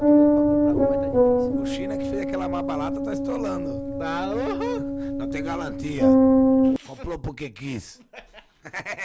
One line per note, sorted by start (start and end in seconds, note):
0.00 0.75 D4
0.77 1.13 C#4
1.13 1.50 B3
1.50 5.99 C#4
5.99 6.74 C4